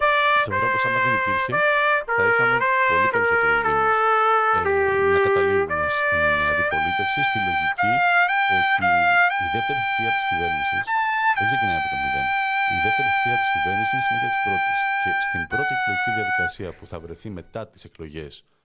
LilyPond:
\new Staff \with { instrumentName = "trumpet" } { \time 4/4 \tempo 4 = 116 d''4 c''2 d''4 | ais'4 c''4 ais'4 a'4~ | a'4 g'2 d''4~ | d''4 g''2 f''4 |
g''4 f''4 g''2~ | g''4 a''4 g''2~ | g''1~ | g''2 fis''2 | }